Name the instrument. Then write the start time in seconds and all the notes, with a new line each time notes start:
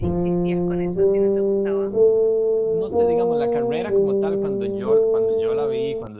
tuba
0.01 F3
0.95 G3
1.93 A3
2.92 A#3
3.88 G3
4.84 A3